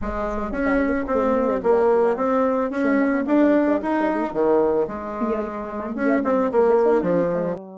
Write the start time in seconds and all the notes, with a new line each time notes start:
0.01 G#3
0.51 C#4
1.07 C4
1.63 A#3
2.16 C4
2.70 C#4
3.27 D4
3.82 D#4
4.33 D#3
4.87 G#3
5.95 C#4
6.24 C4
6.51 A#3
7.01 F3